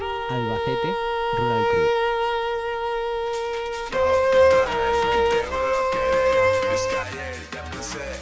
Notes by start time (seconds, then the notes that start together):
0.00 A#4
3.92 C5
4.66 A#4
5.50 C5